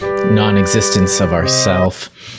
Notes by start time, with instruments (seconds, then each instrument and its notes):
0.00 tuba G3, trombone G4, horn B4, trumpet D5
1.38 tuba C3, horn C5, trumpet D#5